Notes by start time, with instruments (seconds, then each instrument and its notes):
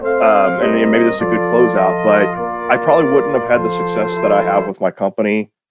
0.00 tuba A3, trombone C4, horn C5, trumpet F5
0.57 tuba G3, horn A#4, trumpet D#5
1.17 tuba F3, trombone F4, horn A4, trumpet D5
1.76 trumpet D#5
2.35 tuba A#3, horn A#4, trumpet D5
3.54 tuba F3, horn A4, trumpet C5
4.14 trombone E4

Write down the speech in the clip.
um, and maybe this is a good closeout, but I probably wouldn't have had the success that I have with my company